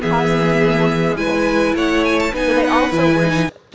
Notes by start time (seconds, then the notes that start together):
0.00 E3 B3 G#4 E5
1.15 G#3 E4 B4 G#5
1.74 A3 C#5 F#5
2.04 G#5
2.19 A5
2.32 B3 D#4 B4 G#5
2.63 F#5
2.91 E3 E4 G#5
3.22 D#4